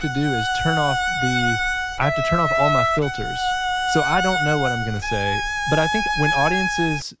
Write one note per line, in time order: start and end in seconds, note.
0.00 2.00 F#5
2.00 3.00 E5
3.01 5.01 F#5
5.01 7.01 G#5